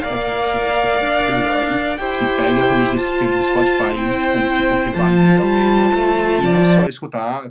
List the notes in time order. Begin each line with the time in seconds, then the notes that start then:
0.00 A#3 A#4 D5 F5
1.00 D4
1.97 E4 G4 C5 G5
2.96 F4 A5
3.93 C4 E4 G5
4.94 F3 F4 A5
5.41 G3
5.94 A3
6.43 F3 D5